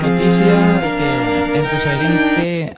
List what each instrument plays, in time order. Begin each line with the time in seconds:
0.00 cello F3, viola C4, violin G#4 F5
0.81 cello A#3, viola D4, violin A#4
1.63 viola D#4, cello D#4, violin G5
2.04 viola D4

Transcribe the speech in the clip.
noticia que es referente